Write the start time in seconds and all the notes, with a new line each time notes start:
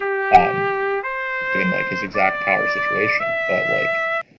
0.00 G4
1.03 C5
2.13 D5
3.19 E5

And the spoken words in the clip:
um, given like his exact power situation. But like,